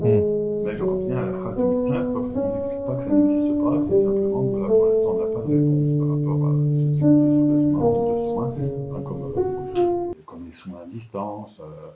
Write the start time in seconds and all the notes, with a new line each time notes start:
0.00 G#3
0.79 F#3
1.56 B3
2.34 C#4
3.09 D4
3.89 G3
4.67 A3
5.45 D3
7.01 D4
7.80 A#3
8.56 C#3
9.36 F#4
9.74 F4